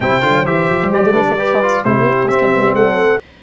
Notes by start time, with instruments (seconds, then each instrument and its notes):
0.00 tuba C3, trombone E4, horn C5, trumpet G5
0.21 tuba D3, trombone F4
0.45 tuba E3, trombone G4, trumpet E5
0.69 tuba F3
0.91 tuba G3, trumpet D5
1.12 trombone D4, horn B4
1.28 horn A4
1.38 trombone G4, horn B4
1.62 trombone F4
1.84 tuba C3, trombone E4, horn G4, trumpet C5
2.27 trombone C4, tuba C4, trumpet E5
2.52 tuba B3
2.74 tuba A3, horn A4, trumpet F#5